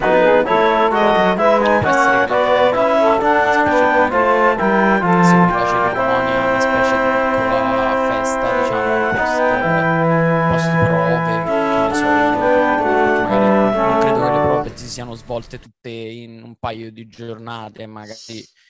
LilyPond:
<<
  \new Staff \with { instrumentName = "clarinet" } { \time 4/4 \tempo 4 = 131 b'4 cis''4 dis''4 e''8 gis''8 | fis''4 d''4 e''4 fis''4 | g''4 a''4 g''4 a''4 | g''1~ |
g''2. fis''4~ | fis''8 g''4. gis''2~ | gis''4 e''4 fis''4 g''4 | fis''4 e''2 d''4 | }
  \new Staff \with { instrumentName = "saxophone" } { \time 4/4 fis'8 gis'8 a'2 b'4 | cis''4 b'4. a'4. | b'4 c''4 ais'4 a'4 | d''4 c''2.~ |
c''1 | b'1~ | b'4 a'2 b'4 | fis'4 b'4 a'2 | }
  \new Staff \with { instrumentName = "trombone" } { \time 4/4 dis'4 e'4 fis'4 e'8 dis'8 | cis'4 fis'4 e'4 d'4~ | d'4 f'4 e'4 f'4~ | f'4 e'2.~ |
e'1 | dis'4 e'2.~ | e'2 d'2~ | d'2 cis'4 fis'4 | }
  \new Staff \with { instrumentName = "cello" } { \time 4/4 b4 a4 gis8 fis8 gis4 | ais4 b4 cis'4 d'4 | b4 a4 g4 f4 | ais4 c'2.~ |
c'2~ c'8 b8 a4 | b4 e2.~ | e4 cis'4 d'4 b4 | a4 g4 a4 d4 | }
>>